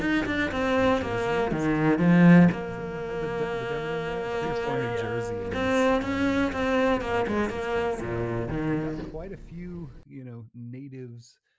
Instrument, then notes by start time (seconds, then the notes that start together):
cello
0.00 D#4
0.26 D4
0.51 C4
1.01 A#3
1.51 D#3
1.98 F3
2.51 A#3
5.54 C4
6.02 C#4
6.52 C4
7.01 A#3
7.27 G#3
7.49 A#3
8.00 A#2
8.48 D#3